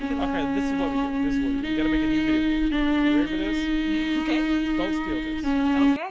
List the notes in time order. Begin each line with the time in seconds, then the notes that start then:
0.00 C#4
1.63 D#4
2.71 D4
3.26 D#4
5.43 C#4